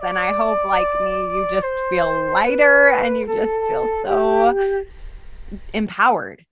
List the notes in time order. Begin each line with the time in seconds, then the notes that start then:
0.00 D5
1.62 C5
2.44 B4
3.26 A4
4.05 G4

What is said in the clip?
And I hope, like me, you just feel lighter and you just feel so empowered